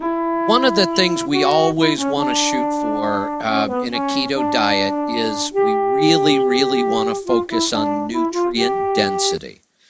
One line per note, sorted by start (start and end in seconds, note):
0.00 1.29 E4
1.29 1.73 F#4
1.76 1.96 E4
1.96 2.16 C#4
2.16 3.45 D4
3.45 3.67 C#4
3.67 3.88 B3
3.89 4.32 C#4
4.32 5.51 D4
5.51 7.23 G4
7.23 7.45 F4
7.47 7.69 E4
7.70 8.11 D4
8.11 8.31 E4
8.31 8.53 F4
8.54 9.37 G4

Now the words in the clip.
one of the things we always want to shoot for um, in a keto diet is we really, really want to focus on nutrient density.